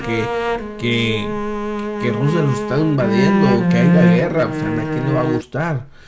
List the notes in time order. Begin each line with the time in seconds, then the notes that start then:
0.00 A#3
0.59 G#3
2.99 G3
3.59 F3
4.21 D#3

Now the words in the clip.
que, que, que Rusia los está invadiendo o que haya guerra, o sea, a quién le va a gustar,